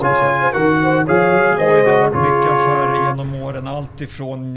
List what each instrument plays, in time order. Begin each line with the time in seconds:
0.00 tuba C#3, trombone F4, horn C#5, trumpet G#5
0.40 horn C5
0.52 tuba D#3, trombone F#4, horn A#4, trumpet F#5
0.82 horn C5
1.04 tuba F3, trombone G#4, horn C#5, trumpet F5
1.31 tuba F#3
1.57 tuba G#3, horn C5, trumpet D#5
1.85 trombone F#4
2.12 tuba C#3, trombone F4, horn G#4, trumpet C#5